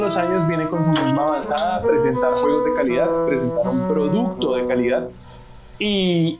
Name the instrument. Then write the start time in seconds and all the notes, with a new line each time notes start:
bassoon
0.00 E4
0.72 D#4
1.42 G#3
1.82 A#3
2.12 B3
2.88 E3
3.62 F#3
4.34 B2